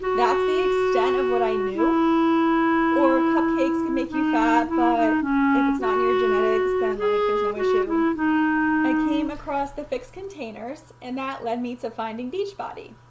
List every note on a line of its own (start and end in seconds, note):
0.00 1.74 F#4
1.74 4.07 E4
4.08 4.66 D#4
4.67 4.95 E4
4.95 5.21 D#4
5.21 5.79 C#4
5.79 6.95 F#4
6.96 7.54 G#4
7.55 7.85 F#4
7.86 8.15 E4
8.15 9.31 D#4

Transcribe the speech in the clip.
That's the extent of what I knew. Or cupcakes could make you fat, but if it's not in your genetics, then like there's no issue. I came across the fixed containers, and that led me to finding Beachbody.